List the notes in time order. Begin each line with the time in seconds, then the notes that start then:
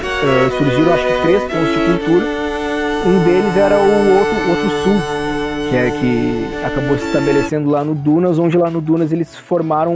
0.00 A#3 F#4 C#5 F#5
0.25 E5
0.49 B3 B4 D#5
1.48 C#4 E4 A4 E5
2.00 D4 F#5
3.02 D3
6.52 D4
6.99 C#4 E4 A5